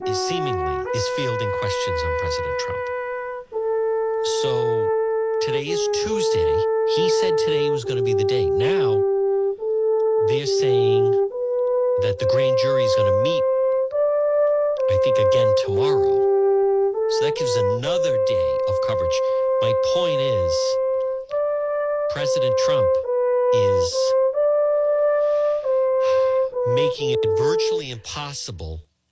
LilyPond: \new Staff \with { instrumentName = "horn" } { \time 4/4 \tempo 4 = 69 fis'4 b'2. | a'2~ a'8 gis'8 a'4~ | a'4 g'2 a'4 | g'4 b'4 c''2 |
d''4 c''4 g'4. a'8 | b'8 c''2.~ c''8~ | c''8 d''4 c''4 b'4 c''8 | d''4. c''4 b'8 a'4 | }